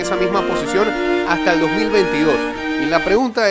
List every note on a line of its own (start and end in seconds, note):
0.00 0.33 A#3
0.00 0.94 A#3
0.00 0.63 F4
0.00 0.32 D5
0.34 0.63 C4
0.34 0.65 D#5
0.63 1.26 D4
0.63 3.17 A#4
0.63 1.28 F5
0.94 1.25 F4
1.25 1.88 D#4
1.25 1.90 D#4
1.25 1.89 G5
1.89 2.54 A#3
1.89 2.55 D4
1.89 2.53 G#5
2.55 3.17 D#4
2.55 3.17 G5